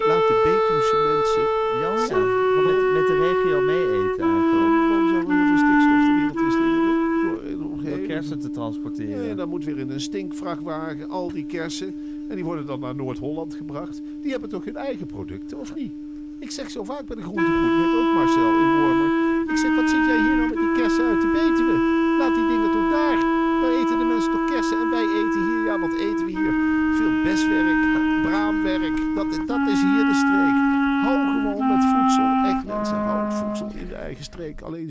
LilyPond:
\new Staff \with { instrumentName = "clarinet" } { \time 4/4 \tempo 4 = 57 a'2 fis'2 | e'4 d'4 e'4 d'4~ | d'1~ | d'1~ |
d'8 e'2 dis'4 e'8~ | e'1~ | e'4 dis'2. | cis'2 c'4 gis4 | }